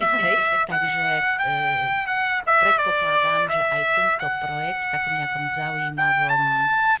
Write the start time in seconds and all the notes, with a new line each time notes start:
0.00 E5
0.70 F#5
1.39 G5
2.06 F#5
2.46 E5
2.78 D5
3.48 E5
4.19 F#5
5.97 G5
6.29 A5